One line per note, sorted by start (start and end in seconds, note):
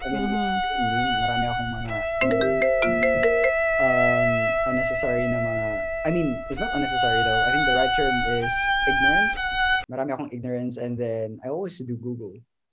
0.00 1.87 F#5
1.89 6.55 E5
6.55 8.42 F#5
8.42 9.35 G5
9.36 9.83 F#5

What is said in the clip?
I mean, Mhm. even me, marami akong mga um unnecessary na mga I mean, it's not unnecessary though. I think the right term is ignorance. Marami akong ignorance and then I always do Google.